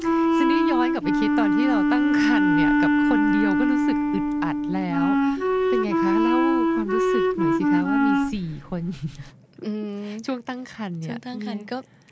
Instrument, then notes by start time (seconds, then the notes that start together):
clarinet
0.00 E4
1.00 D4
4.88 C#4
5.37 F#4
5.87 E4
6.85 F#4
7.34 E4
7.59 D4
7.81 C#4